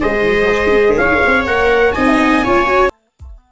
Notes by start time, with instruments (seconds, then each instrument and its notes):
0.00 tuba G#3, viola G#4 C5, trumpet D#5
0.96 tuba C#4, viola C#5, trumpet F5
1.26 tuba C4
1.46 tuba A#3, viola A#4, trumpet F#5
1.92 tuba C4, viola D#4 D#5, trumpet G#5
2.44 tuba C#4, viola F4 C#5
2.66 viola F#4